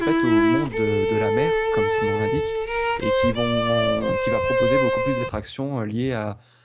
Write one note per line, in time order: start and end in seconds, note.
0.00 0.66 E4
0.72 2.66 A4
2.66 2.99 A#4
3.00 3.33 C5
3.35 4.01 D5
4.01 5.29 C5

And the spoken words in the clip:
fait au monde de, la mer comme son nom l'indique et qui vont qui va proposer beaucoup plus d'attractions liées à,